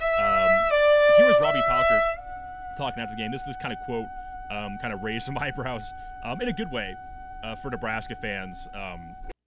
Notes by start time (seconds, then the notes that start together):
0.00 E5
0.70 D5
1.43 E5
2.16 F#5